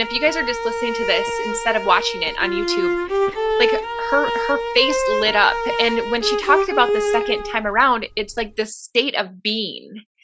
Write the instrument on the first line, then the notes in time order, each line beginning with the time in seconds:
violin
0.00 A#4
2.41 F4
3.08 G4
3.35 A4
3.82 A#4
4.76 C5
5.24 A#4
6.19 G#4
6.45 G4
6.69 G#4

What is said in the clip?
If you guys are just listening to this instead of watching it on youtube like her her face lit up and when she talked about the second time around it's like the state of being.